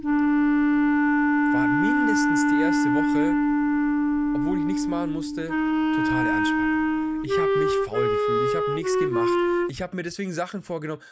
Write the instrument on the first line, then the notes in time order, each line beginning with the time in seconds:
clarinet
0.00 D4
5.46 D#4
7.26 G4
7.91 G#4
8.80 F#4
9.09 F4